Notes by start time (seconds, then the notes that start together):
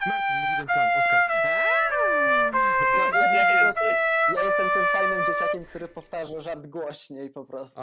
0.00 G5
0.67 F5
1.28 E5
1.90 D5
2.53 C5
3.11 F5
3.75 E5
4.36 D5